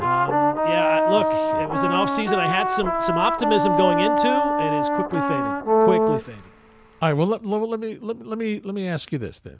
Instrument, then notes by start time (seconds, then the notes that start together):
trombone
0.00 F4
0.30 D4
0.55 D#4
1.72 C#4
2.26 F#4
2.84 E4
3.40 D4
5.10 C#4
5.64 A3